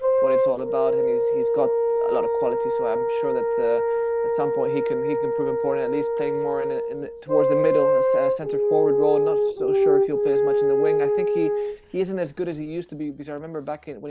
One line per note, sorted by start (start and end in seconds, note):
0.00 0.56 C5
0.58 7.27 A#4
7.27 8.39 C5
8.42 9.54 G#4
9.56 10.09 G4
10.09 11.77 G#4